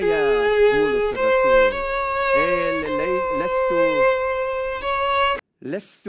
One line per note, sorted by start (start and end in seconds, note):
0.00 1.13 G#4
1.15 1.71 C5
1.71 2.84 C#5
2.86 4.81 C5
4.81 5.38 C#5